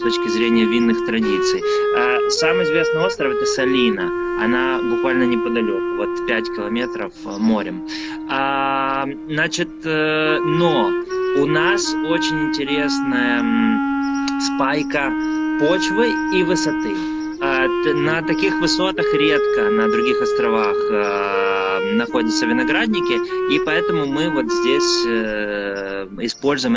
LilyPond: \new Staff \with { instrumentName = "clarinet" } { \time 4/4 \tempo 4 = 76 f'4. fis'8 gis'4 ais'4 | gis'8 fis'8 f'2.~ | f'4 dis'2.~ | dis'4 f'4 fis'8 f'8 dis'4 |
cis'2. dis'4~ | dis'2 f'4 dis'4 | gis'2. ais'4 | dis'4 f'8 fis'8 gis'8 dis'8 f'4 | }